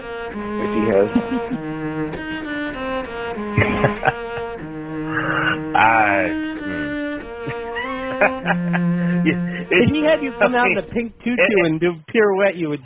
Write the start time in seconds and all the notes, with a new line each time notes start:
0.00 A#3
0.33 G#3
0.92 A#3
1.51 D#3
2.16 D#4
2.44 D4
2.74 C4
3.05 A#3
3.35 G#3
3.96 A#3
4.61 D#3
5.81 D#4
6.58 D4
7.21 A#3
7.82 C4
8.42 F3
9.65 A#3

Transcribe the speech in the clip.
If he has. I. Hmm. If he had you come I out in a pink tutu and do pirouette, you would